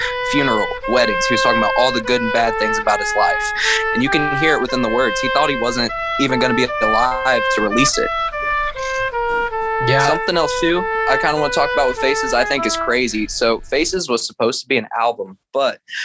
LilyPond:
\new Staff \with { instrumentName = "oboe" } { \time 4/4 \tempo 4 = 148 b'2 c''2~ | c''4 b'4 a'4 gis'4~ | gis'4 a'4 g'4. c''8~ | c''2~ c''8 e''4 a'8~ |
a'8 d''4 c''4. d''8 e''8~ | e''8 d''4 c''4 ais'4 a'8~ | a'4. b'4 a'4. | b'4. a'4 gis'8 e'4 | }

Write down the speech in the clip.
funeral, weddings. He was talking about all the good and bad things about his life. And you can hear it within the words. He thought he wasn't even going to be alive to release it. Yeah. Something else too, I kind of want to talk about with Faces, I think is crazy. So Faces was supposed to be an album, but